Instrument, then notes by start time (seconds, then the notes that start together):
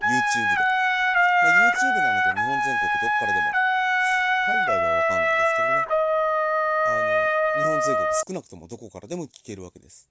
trumpet
0.00 G#5
0.56 F#5
1.15 F5
1.74 F#5
2.35 G#5
3.52 F#5
4.67 E5
5.89 D#5